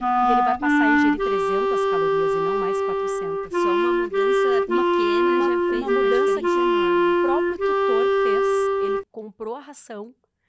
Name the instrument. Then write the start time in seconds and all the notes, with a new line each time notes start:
clarinet
0.00 B3
0.59 D4
1.16 G4
3.51 F4
4.10 G4
4.67 F4
5.84 G4
6.40 F4
7.58 G4